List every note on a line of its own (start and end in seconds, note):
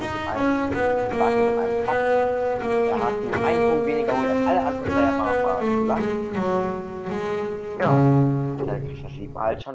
0.00 0.34 D#4
0.34 0.72 C#4
0.73 1.11 B3
1.11 1.86 A#3
1.86 2.61 B3
2.61 2.96 A#3
2.96 3.34 G#3
3.35 4.10 A#3
4.10 4.85 C4
4.88 5.24 C#4
5.24 5.60 B3
5.60 5.98 A3
5.99 6.35 G#3
6.35 7.09 F#3
7.09 7.84 G#3
7.85 8.60 C#3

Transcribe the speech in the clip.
mit dem einen, gesagt mit dem einen Fakt. Er hat nur einen Punkt weniger geholt als alle anderen drei Yamaha-Fahrer zusammen. Ja, da sieht man halt schon,